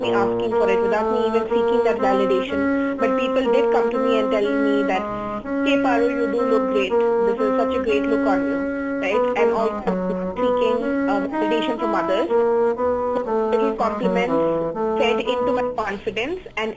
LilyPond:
\new Staff \with { instrumentName = "bassoon" } { \time 4/4 \tempo 4 = 122 ais,4 ais4 a4 ais4 | c'4 cis'4 c'4 ais4 | c'4 cis'4 gis4 cis'4~ | cis'4 c'4 ais4 c'4 |
cis'2~ cis'8 b8 ais8 gis8 | fis4 b4 cis'4 dis'4 | e'4 ais4 b4 a4 | gis8 fis8 e4 a4 b4 | }